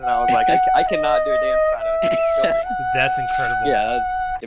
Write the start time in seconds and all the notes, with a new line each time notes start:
0.00 F#5
0.87 D#5
1.77 E5
2.62 F#5